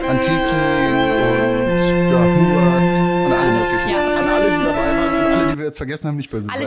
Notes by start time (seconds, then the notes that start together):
0.00 C4 E4 C5 G5
0.45 A#3
0.84 A3
1.65 F3 F4 A5
3.28 F4
3.91 D4 D5
4.73 C#4 E4 E5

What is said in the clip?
Antikin und ja, Murat, an alle, Alle. möglichen. Ja, okay. An alle, die dabei waren und alle, die wir jetzt vergessen haben, nicht böse alle,